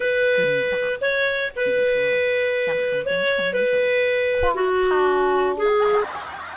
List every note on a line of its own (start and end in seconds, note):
0.00 0.99 B4
1.01 1.51 C#5
1.56 3.06 B4
3.06 3.53 C#5
3.53 4.54 B4
4.54 5.55 F#4
5.56 6.04 G#4